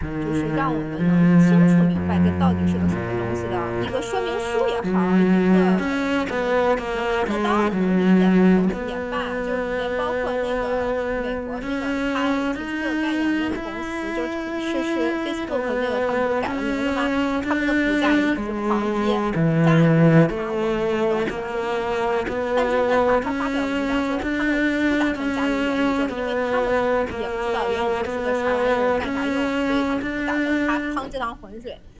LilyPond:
\new Staff \with { instrumentName = "cello" } { \time 4/4 \tempo 4 = 62 dis4 f4 f,4 ais,4 | ais4 fis4 cis'8 b8 ais8 gis8 | fis4 b2. | cis'4 dis'4 e'2 |
b4 cis'4 d'4 gis4 | e4 a4 ais4 b4 | cis'4 d'4 cis'4 b4 | ais4 b4 cis'4 d'4 | }